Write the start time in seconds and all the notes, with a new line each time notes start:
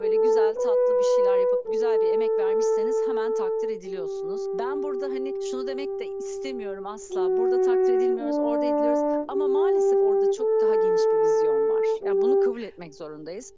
0.00 A4
0.56 B4
1.65 A4
3.83 G4
7.10 F#4
8.19 D4
9.30 G4
10.37 A4
12.01 G4